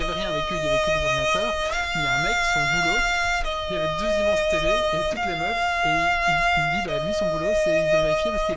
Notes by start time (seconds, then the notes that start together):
0.00 D#5
1.72 F5
3.44 D#5
5.16 F5
6.88 D#5